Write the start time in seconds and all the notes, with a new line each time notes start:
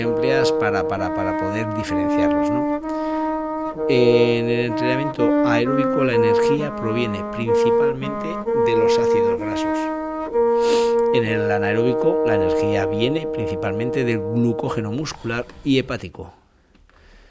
0.00 D#3
0.95 D#4
1.87 D4
2.80 D#4
3.75 D#3
4.67 D#4
5.17 D4
5.63 C4
6.10 A#3
6.57 G#3
7.45 A#3
8.00 G#3
8.44 A#3
9.37 D#4
10.31 A#3
11.23 D#3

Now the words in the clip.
amplias para, para, para poder diferenciarlos. En el entrenamiento aeróbico la energía proviene principalmente de los ácidos grasos. En el anaeróbico la energía viene principalmente del glucógeno muscular y hepático,